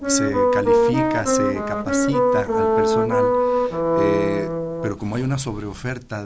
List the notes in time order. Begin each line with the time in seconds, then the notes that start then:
0.00 C#4
0.31 B3
0.64 A#3
0.92 D#4
1.24 C4
1.53 G#3
1.85 C#4
2.11 B3
2.47 A3
3.08 B3
3.70 E3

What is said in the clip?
se califica, se capacita al personal, eh, pero como hay una sobreoferta